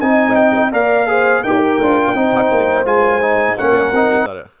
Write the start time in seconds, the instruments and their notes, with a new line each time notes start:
0.00 tuba C4, trombone D#4, horn D#5, trumpet G#5
0.35 trumpet G5
0.71 tuba A#3, trombone A#4, horn D5, trumpet F5
1.07 trombone G#4, horn C5
1.42 tuba D#4, trombone G4, horn A#4, trumpet G5
1.81 tuba D4, trombone F4
2.14 tuba C4, trombone D#4, horn C5
2.51 tuba A#3
2.84 tuba G#3, trombone F4, trumpet G#5
3.21 trombone D#4
3.57 tuba A#3, trombone C#4, horn A#4, trumpet F#5
3.92 tuba C4, trombone D#4